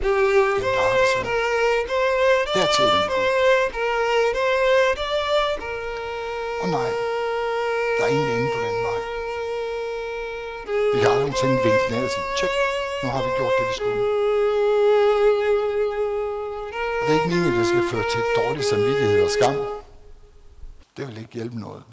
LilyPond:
\new Staff \with { instrumentName = "violin" } { \time 4/4 \tempo 4 = 97 g'4 c''4 ais'4 c''4 | d''4 c''4 ais'4 c''4 | d''4 ais'2.~ | ais'1~ |
ais'4~ ais'16 gis'4 c''4 cis''8.~ | cis''4~ cis''16 c''4 gis'4.~ gis'16~ | gis'2. ais'4 | f'4 ais'4 gis'2 | }